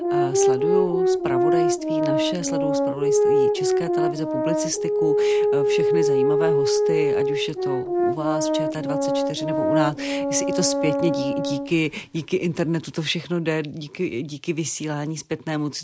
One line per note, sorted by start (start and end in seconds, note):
0.00 0.29 F4
0.29 0.57 G4
0.57 0.86 G#4
0.89 1.18 F#4
1.18 1.77 F4
1.77 2.37 D#4
2.38 2.96 C#4
2.96 3.55 G#4
3.55 3.83 F#4
3.83 4.13 F4
4.13 4.72 D#4
4.73 7.55 G#4
7.55 7.84 F#4
7.85 8.15 F4
8.15 8.74 D#4
8.75 9.33 C#4
9.33 9.93 D#4
9.95 11.73 C#4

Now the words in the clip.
sleduju zpravodajství naše, sleduju zpravodajství České televize, publicistiku, e, všechny zajímavé hosty, ať už je to u vás v ČT24 nebo u nás, jestli i to zpětně díky, díky internetu to všechno jde, díky, díky vysílání zpětnému si